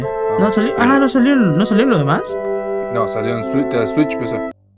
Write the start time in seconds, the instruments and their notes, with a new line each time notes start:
0.00 tuba A3, horn A4 C5, flute E5
0.55 horn G4
1.11 tuba B3, horn F#4 B4, flute D#5
1.69 tuba A3
2.25 tuba G3, horn G4, flute E5
3.38 tuba C4, horn F#4 A4
3.95 horn E4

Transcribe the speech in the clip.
Eh, Ah, no salió. pero- Ah, no salió, en- no salió en lo demás. No, salió en Switch, Switch PC.